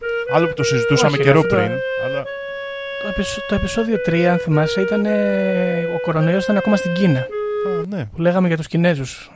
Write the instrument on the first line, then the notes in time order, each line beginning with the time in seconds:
clarinet
0.01 A#4
0.26 B4
0.56 A#4
1.12 G#4
1.39 A#4
1.66 C5
2.24 C#5
3.90 B4
4.49 A#4
5.04 B4
6.17 C5
7.29 G#4